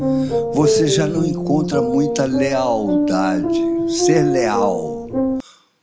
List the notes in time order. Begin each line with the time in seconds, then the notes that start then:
0.00 C4
0.30 A#3
0.60 A3
0.86 G3
1.15 F3
1.71 A#3
2.32 C#4
2.86 D4
3.43 E4
3.98 F4
4.52 A#3
5.13 C4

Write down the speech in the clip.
Você já não encontra muita lealdade, ser leal.